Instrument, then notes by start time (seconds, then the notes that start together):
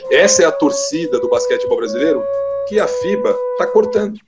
horn
0.00 C5
0.45 C#5
0.91 B4
1.83 C#5
2.71 B4